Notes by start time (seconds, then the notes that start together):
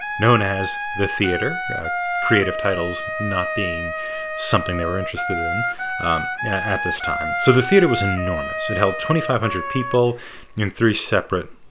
0.00 G#5
1.22 F#5
1.83 F5
2.41 D#5
5.15 F5
5.77 F#5
6.37 G#5
6.99 F5
7.58 F#5
7.87 F5
8.17 D#5
9.40 C#5